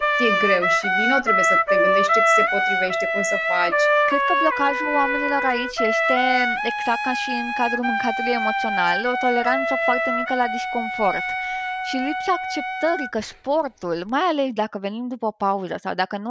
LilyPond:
\new Staff \with { instrumentName = "trumpet" } { \time 4/4 \tempo 4 = 146 d''4. e''8 fis''4 e''4 | d''4 e''4 fis''4 e''4~ | e''4 d''4 cis''4 b'4~ | b'2 e''4 fis''4 |
gis''2. g''4~ | g''2 fis''4 e''4~ | e''4 fis''2.~ | fis''1 | }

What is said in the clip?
e greu și din nou trebuie să te gândești ce ți se potrivește, cum să faci. Cred că blocajul oamenilor aici este exact ca și în cadrul mâncatului emoțional, o toleranță foarte mică la disconfort și lipsa acceptării că sportul, mai ales dacă venim după o pauză sau dacă nu